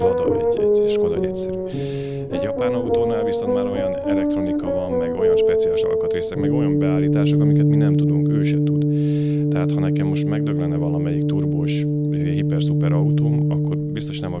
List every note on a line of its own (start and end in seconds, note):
0.00 0.29 B3
0.29 0.56 A#3
0.56 1.14 G#3
1.15 1.72 F#3
1.72 2.30 C#3
2.31 2.56 C#4
2.56 2.85 B3
2.87 3.44 A#3
3.44 3.73 B3
3.74 4.03 C#4
4.03 4.60 D4
4.64 4.89 C#4
4.89 5.18 B3
5.18 6.33 A3
6.35 14.39 D3